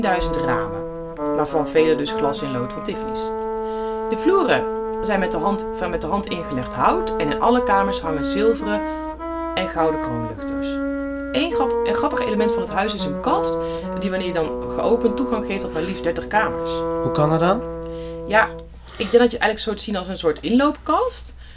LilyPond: \new Staff \with { instrumentName = "bassoon" } { \time 4/4 \tempo 4 = 103 e2 d8 cis8 b,8 a8 | gis4 a2.~ | a2~ a8. gis4 a16~ | a8. b4 cis'4 dis'4 e'16~ |
e'8. dis'4 cis'2 ais16~ | ais8. b8 ais8 gis8 fis8 e4 fis16~ | fis8. b,2.~ b,16 | e1 | }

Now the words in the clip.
10.000 ramen, waarvan vele dus glas in lood van Tiffany's. De vloeren zijn met de, hand, van met de hand ingelegd hout en in alle kamers hangen zilveren en gouden kroonluchters. Eén grap, een grappig element van het huis is een kast die wanneer je dan geopend toegang geeft tot maar liefst 30 kamers. Hoe kan dat dan? Ja, ik denk dat je het eigenlijk soort zien als een soort inloopkast.